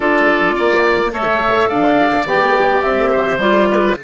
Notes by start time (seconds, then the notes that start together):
0.00 D4 F4 A4 D5
0.55 A#3 D5
1.11 A3 A4 C#5 E5
1.68 D4 D5 F5
2.26 B3 G4 G5
2.81 C4 E5
3.11 C5
3.38 G3 F4 D5
3.70 B4